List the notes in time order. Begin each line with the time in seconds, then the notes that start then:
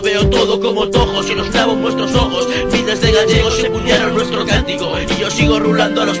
0.00 G3
1.55 C4
2.31 B3
3.06 A3
3.84 B3
4.60 C#4
5.38 D4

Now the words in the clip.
veo todo como tojos y los clavo en vuestros ojos. Miles de gallegos empuñaron nuestro cántico y yo sigo rulando a los